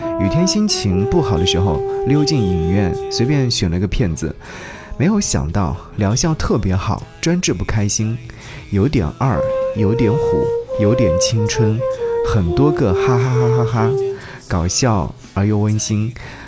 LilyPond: \new Staff \with { instrumentName = "horn" } { \time 4/4 \tempo 4 = 135 e'4. fis'8 g'2~ | g'1 | gis'1~ | gis'1~ |
gis'1~ | gis'4 c''4 ais'2 | c''4. ais'8 a'8 c''8 ais'4 | f'4 g'4 a'4 g'4 | }